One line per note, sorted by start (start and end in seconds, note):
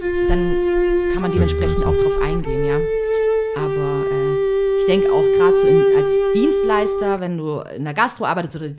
0.00 1.19 F4
1.19 2.39 G4
2.44 3.57 A4
3.57 7.17 G4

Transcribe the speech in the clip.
dann kann man dementsprechend auch drauf eingehen, ja. Aber äh, ich denke auch gerade so in, als Dienstleister, wenn du in der Gastro arbeitest oder